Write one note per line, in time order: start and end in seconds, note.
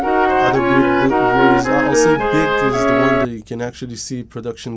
0.00 0.58 D#4
0.00 0.53 F#4
0.00 0.28 A#4
0.00 0.53 F#5
0.28 0.54 C5
0.53 1.09 C#4
0.53 1.07 F4
0.53 0.81 C#5
0.53 1.07 G#5
0.81 1.08 B4
1.07 1.35 D#4
1.07 1.34 F#4
1.07 1.63 A#4
1.07 1.63 F#5
1.35 1.62 C#4
1.35 1.62 F4
1.63 1.90 C4
1.63 2.17 D#4
1.63 1.90 G#4
1.63 2.72 G#5
1.90 2.17 A#3
1.90 2.18 A#4
2.17 2.71 G#3
2.17 3.25 G#4
2.17 2.72 C5
2.72 3.25 C#4
2.72 3.25 C#5
2.72 3.25 E5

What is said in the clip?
other big breweries i'll say big is the one that you can actually see production